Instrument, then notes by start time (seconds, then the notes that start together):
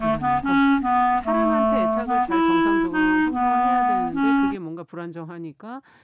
clarinet
0.00 A3
0.20 B3
0.42 C#4
0.81 B3
1.23 A3
2.05 B3
2.28 E4
2.89 D#4
3.31 B3
4.12 C#4